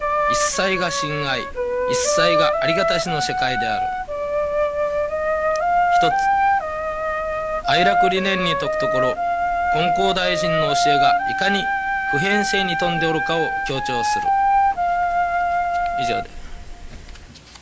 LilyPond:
\new Staff \with { instrumentName = "flute" } { \time 4/4 \tempo 4 = 118 d''4 cis''2 b'4 | d''4 e''4 fis''2 | d''2 dis''4 f''4 | g''4 dis''2 f''4 |
cis''4 dis''4 f''2 | dis''4 f''4 g''2~ | g''2. gis''4 | g''4 f''2. | }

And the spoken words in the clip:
一切が親愛一切がありがたしの世界である。一つ愛楽理念に説くところ金光大臣の教えがいかに普遍性に富んでおるかを強調する。以上で。